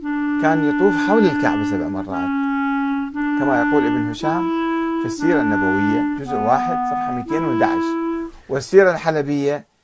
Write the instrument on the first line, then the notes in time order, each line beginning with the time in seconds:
clarinet
0.00 D4
2.08 C#4
3.12 D4
4.20 E4
5.16 D4
6.24 B3
7.26 E4